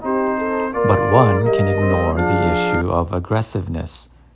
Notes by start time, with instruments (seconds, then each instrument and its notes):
0.00 tuba C4, trombone D#4, horn G4, trumpet C5
0.37 horn A4
0.72 tuba A#3, trombone F4, horn A#4, trumpet D5
1.08 tuba G#3
1.41 tuba G3, trombone A#3, trumpet D#5
1.79 trombone C4
2.13 tuba F3, trombone D4, horn G#4, trumpet F5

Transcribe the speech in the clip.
But one can ignore the issue of aggressiveness